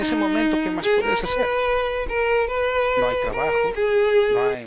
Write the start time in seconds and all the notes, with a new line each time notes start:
0.00 D#4
0.83 G#4
1.00 A#4
1.24 B4
2.09 A#4
2.47 B4
3.32 A#4
3.75 G#4